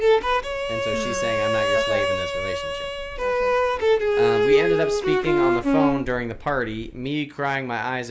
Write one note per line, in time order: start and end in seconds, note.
0.00 0.21 A4
0.21 0.42 B4
0.43 3.17 C#5
3.17 3.79 B4
3.80 3.99 A4
3.99 5.02 G#4
5.03 5.23 F#4
5.25 5.63 F4
5.63 6.04 C#4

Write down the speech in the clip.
and so she's saying, "I'm not your Hmm. Okay. slave in this relationship." Gotcha. Um, we ended up speaking on the phone during the party, me crying my eyes